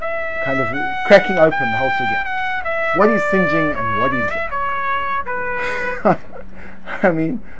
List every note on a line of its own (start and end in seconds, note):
0.00 0.73 E5
0.73 1.48 F#5
1.50 2.25 G5
2.25 2.62 F#5
2.64 2.99 E5
2.99 3.74 D5
3.75 4.11 C#5
4.11 4.30 D5
4.30 4.49 E5
4.50 5.25 C#5
5.26 6.01 B4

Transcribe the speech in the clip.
kind of cracking open the whole sugya what is singeing and what is I mean